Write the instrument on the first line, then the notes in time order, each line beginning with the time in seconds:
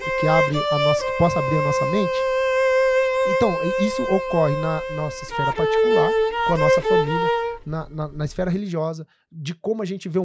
violin
0.00 C5
0.53 D5
1.00 C5
5.30 A#4
5.55 A4
6.31 A#4
6.55 C5
6.83 A4
7.07 A#4